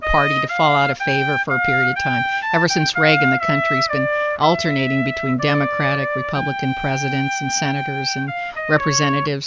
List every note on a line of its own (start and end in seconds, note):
0.01 0.48 D#5
0.48 0.97 F5
0.98 1.47 G5
1.48 1.95 F5
1.95 2.41 G5
2.41 2.66 A5
2.68 2.93 G5
2.94 3.40 F5
3.40 3.88 E5
3.88 4.37 D5
4.41 5.38 E5
5.38 6.33 D5
6.33 8.27 G5
8.27 8.51 F5
8.55 8.78 D#5
8.78 9.26 C#5